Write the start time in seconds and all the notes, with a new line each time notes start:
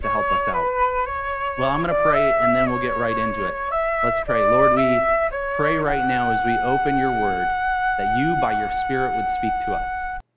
0.02 C#5
0.52 B4
1.05 C#5
1.89 D5
2.13 E5
2.66 C#5
3.71 E5
4.27 D5
4.76 E5
5.31 C#5
5.84 F#5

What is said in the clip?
to help us out. Well, I'm going to pray and then we'll get right into it. Let's pray. Lord, we pray right now as we open your word that you, by your Spirit, would speak to us.